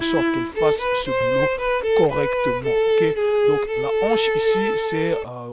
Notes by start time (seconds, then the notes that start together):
0.00 E4
0.55 A4
0.78 B4
1.05 C5
1.58 B4
1.82 A4
2.09 B4
2.63 A4
3.15 G#4
3.67 A4